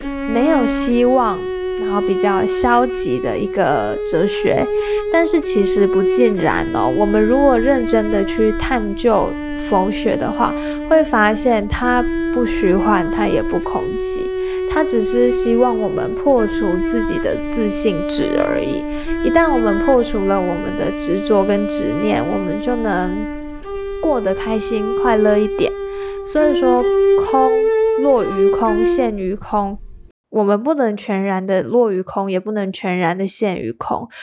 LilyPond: \new Staff \with { instrumentName = "viola" } { \time 4/4 \tempo 4 = 66 cis'4 fis'2. | gis'2 fis'4 e'4~ | e'2 d'2~ | d'4 e'2 fis'4~ |
fis'2 e'4 d'4~ | d'4 e'4 d'2~ | d'2 g'2~ | g'4 f'8 g'8 a'4 g'8 f'8 | }